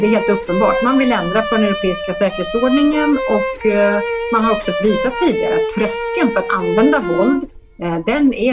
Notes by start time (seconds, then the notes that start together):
0.00 A#4
0.47 C5
0.88 D5
2.28 D#5
2.92 A#4
3.12 C5
3.59 A#4
4.41 D#5
4.64 D5
4.87 C5
5.09 A#4
5.31 A4
5.72 A#4
6.59 A4
7.01 F4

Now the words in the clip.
det är helt uppenbart. Man vill ändra på den europeiska säkerhetsordningen och eh, man har också visat tidigare att tröskeln för att använda våld, den är